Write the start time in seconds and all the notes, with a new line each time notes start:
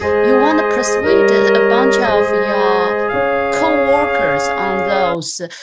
0.00 G#3 G#4 C5 D#5
1.03 G3 A#4 C#5
2.04 G#3 G#4 C5
3.08 C#4 C#5 F5